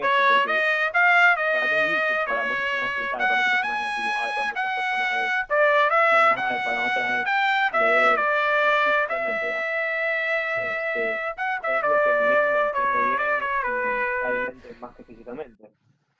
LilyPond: \new Staff \with { instrumentName = "trumpet" } { \time 4/4 \tempo 4 = 132 cis''4 dis''4 f''4 dis''4~ | dis''4 cis''2 fis''4 | gis''2 fis''2 | d''4 e''4 fis''2 |
g''4 e''4 d''2 | e''1~ | e''4 fis''8 e''8 d''2 | cis''4 d''8 cis''8 b'2 | }